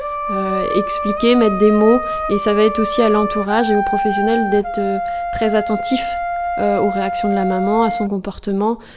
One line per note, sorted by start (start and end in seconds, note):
0.00 1.15 D5
1.15 2.30 D#5
2.30 3.46 D5
3.47 4.62 G5
4.63 8.07 F5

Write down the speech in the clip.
Euh, expliquer, mettre des mots, et ça va être aussi à l'entourage et aux professionnels d'être euh, très attentifs euh, aux réactions de la maman, à son comportement,